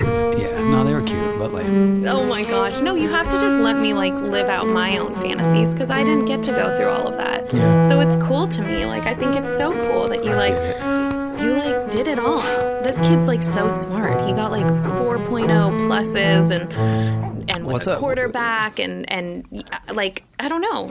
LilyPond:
\new Staff \with { instrumentName = "double bass" } { \time 4/4 \tempo 4 = 111 ais4 a4 gis4 g4 | gis8 ais8 c'8 gis8 cis'2 | b8 a8 gis8 fis8 e4 a4 | b2 e2 |
e'8 dis'8 cis'8 b8 ais4 b4 | cis'4 d'8 b8 gis8 ais8 b4 | e4 fis4 b,4 e8 fis8 | gis8 e8 a4 e4 a,4 | }